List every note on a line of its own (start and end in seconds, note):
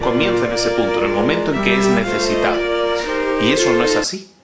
0.00 0.49 A#2
0.00 0.48 A#3
0.00 0.52 F4
0.00 1.53 D5
0.49 1.00 A#3
0.49 1.54 F4
0.49 2.04 A#4
1.01 1.52 G#3
1.53 2.04 G3
1.53 2.03 G4
1.53 2.01 E5
2.01 2.55 A3
2.01 3.04 F4
2.01 2.55 C5
2.01 2.26 F5
2.29 2.52 D#5
2.52 3.03 A#3
2.52 3.55 A#4
2.52 3.03 D5
3.03 3.53 D#4
3.03 3.57 G4
3.03 4.04 C5
3.55 3.80 F4
3.55 4.04 F4
3.55 4.04 A4
3.80 4.04 D#4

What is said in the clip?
comienza en ese punto, en el momento en que es necesitado. Y eso no es así.